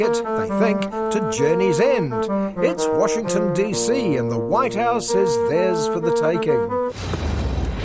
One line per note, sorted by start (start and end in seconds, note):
0.01 0.23 A#3
0.23 0.46 A3
0.47 0.90 G3
0.90 1.36 A3
1.36 2.05 A#3
2.10 2.27 A3
2.27 2.50 G3
2.55 2.75 F3
2.75 3.21 D#3
3.23 3.69 F3
3.69 5.07 A#2
5.07 5.52 A#3
5.52 5.98 A3
6.01 6.32 A#3
6.32 6.44 A3
6.47 6.68 A#3
6.68 6.91 B3